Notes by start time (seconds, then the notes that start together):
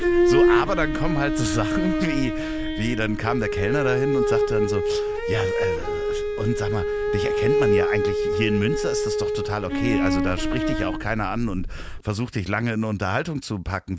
0.00 F4
0.65 D#4
3.22 G#4
5.16 A#4
5.82 G#4
9.69 C#4
10.36 D#4